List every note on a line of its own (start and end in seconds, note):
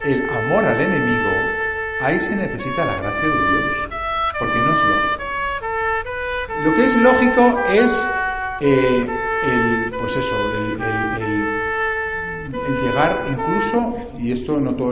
0.00 2.58 A4
2.58 3.01 C#5
3.01 3.87 D5
3.90 4.33 E5
4.33 5.18 D5
5.18 5.61 C#5
5.61 6.04 A4
6.05 6.48 B4
6.48 7.54 A4
7.54 7.76 G4
7.76 8.62 F#4
8.62 9.05 B4
9.06 9.91 A4
9.91 10.78 B4
10.78 11.19 G4
11.19 12.49 A4
12.52 13.36 B4
13.36 13.80 A4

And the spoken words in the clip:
el amor al enemigo, ahí se necesita la gracia de Dios, porque no es lógico. Lo que es lógico es eh, el, pues eso, el, el, el, llegar incluso, y esto no todo